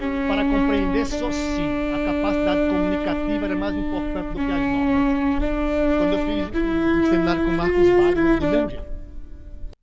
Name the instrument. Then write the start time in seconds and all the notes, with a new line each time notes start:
viola
0.00 C#4
1.10 D4
4.36 C#4
5.40 D4
6.53 E4
7.62 F4
8.16 E4
8.40 D4